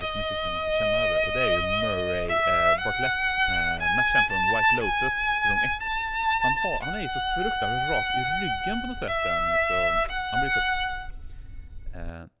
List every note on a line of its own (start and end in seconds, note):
0.00 2.27 D#5
2.29 2.77 E5
2.77 3.78 F#5
3.79 4.29 G#5
4.29 4.79 A5
4.81 5.79 G#5
5.79 6.80 A5
6.81 9.07 F#5
9.07 10.08 E5
10.09 11.09 F#5